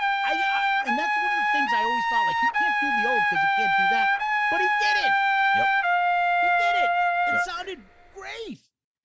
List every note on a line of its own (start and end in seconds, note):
0.00 0.83 G5
0.86 1.67 G#5
1.67 2.51 A#5
2.53 3.34 G#5
3.34 4.18 G5
4.19 5.02 G#5
5.02 5.83 G5
5.83 7.49 F5